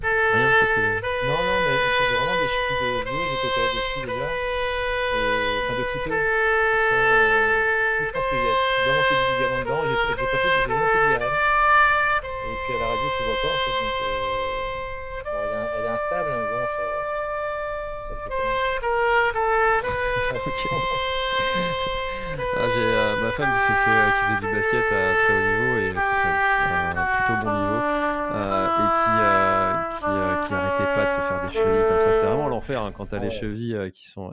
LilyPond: \new Staff \with { instrumentName = "oboe" } { \time 4/4 \tempo 4 = 59 a'4 b'2 c''4 | b'2 a'2 | c''4. ais'8 c''8 a'8 d''4 | c''2. d''4~ |
d''2 c''8 ais'8 a'8 b'8 | c''2 b'4 g'4 | a'4. g'4 fis'8 d'4 | e'4. d'8 cis'4 a4 | }